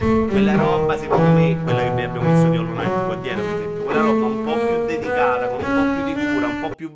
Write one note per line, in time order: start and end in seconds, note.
0.01 0.28 A3
0.28 0.56 G3
0.56 1.12 D#3
1.15 1.69 E3
1.69 2.21 B2
2.21 2.78 E3
2.82 3.34 F#3
3.34 3.90 G#3
3.93 4.47 A3
4.47 5.03 A#3
5.04 5.60 B3
5.62 6.15 C#4
6.15 6.71 D4